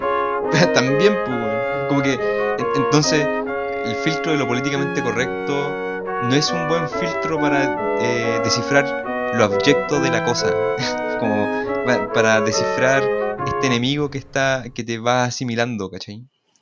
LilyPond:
<<
  \new Staff \with { instrumentName = "trumpet" } { \time 4/4 \tempo 4 = 139 cis''4 dis''2 f''4~ | f''4 dis''4 cis''4 dis''4 | f''2. gis''4 | fis''2 cis''4 d''4 |
e''4 fis''4 e''2 | fis''4 dis''4 e''4 g''4 | fis''2 gis''4 e''4 | cis''4 dis''2 cis''4 | }
  \new Staff \with { instrumentName = "horn" } { \time 4/4 gis'4. ais'8 c''4 cis''4~ | cis''4 c''4 ais'4 gis'4~ | gis'1 | ais'2. b'4 |
a'8 g'8 fis'4 b'4 cis''4~ | cis''4 b'2. | c''4 b'8 a'8 gis'2 | cis''2 c''4 gis'4 | }
  \new Staff \with { instrumentName = "trombone" } { \time 4/4 f'4 dis'4 gis'2~ | gis'4. fis'8 f'4 dis'4 | cis'1~ | cis'2 fis'2 |
e'4 d'2 cis'4~ | cis'4 fis'4 b4 e'4~ | e'4 dis'2 cis'8 dis'8 | e'4 a'4 gis'8 fis'8 f'4 | }
  \new Staff \with { instrumentName = "tuba" } { \time 4/4 cis'4 c'4 gis4 cis'4 | cis4 gis4 ais4 c'4 | cis'2. f4 | fis2. b4 |
cis'4 d'4 gis4 ais4~ | ais4 b4 g8 fis8 e4 | a4 b4 c'4 cis'8 b8 | a8 gis8 fis4 gis4 cis4 | }
>>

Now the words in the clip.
También, pues. Como que, en- entonces, el filtro de lo políticamente correcto no es un buen filtro para eh, descifrar lo abyecto de la cosa. Como para descifrar este enemigo que está, que te va asimilando, ¿cachai?